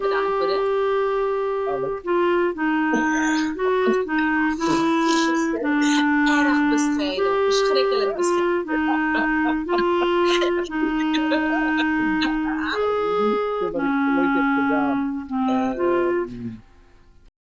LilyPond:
\new Staff \with { instrumentName = "clarinet" } { \time 4/4 \tempo 4 = 118 g'1 | f'4 dis'2 fis'4 | dis'4 e'2 d'4~ | d'2 g'2 |
f'4 dis'2 f'4~ | f'4 dis'2.~ | dis'4 gis'2 cis'4~ | cis'2 c'4 f'4 | }